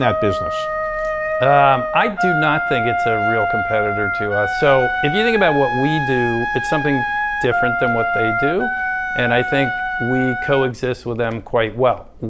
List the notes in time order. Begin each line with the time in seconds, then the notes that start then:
0.00 D#5
2.16 F5
4.30 F#5
5.34 G#5
7.50 F5
8.58 F#5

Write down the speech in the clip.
that business? Um, I do not think it's a real competitor to us. So if you think about what we do, it's something different than what they do. And I think we coexist with them quite well.